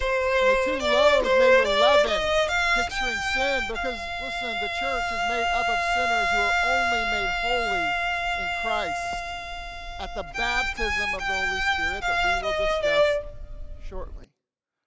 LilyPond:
\new Staff \with { instrumentName = "violin" } { \time 4/4 \tempo 4 = 145 c''2 d''4 c''4 | d''4 dis''4 f''4 g''4~ | g''4 f''2.~ | f''1~ |
f''1~ | f''1~ | f''4 g''4 gis''4 g''4~ | g''4 f''4 dis''4 d''4 | }